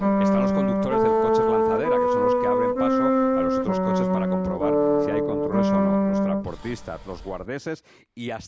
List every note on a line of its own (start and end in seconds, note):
0.00 0.89 G3
0.89 1.81 A3
1.82 2.74 B3
2.74 3.65 C4
3.65 4.58 F#3
4.58 5.50 D3
5.50 6.43 G3